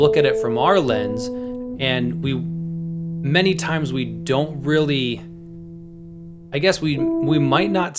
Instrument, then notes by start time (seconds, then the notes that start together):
tuba
0.00 A3
0.88 B3
1.75 E3
6.97 E4